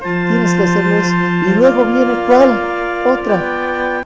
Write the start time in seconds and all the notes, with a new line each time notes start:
0.00 F3 F4 C5 A5
1.61 A#3 D5 F5
3.25 B3 G5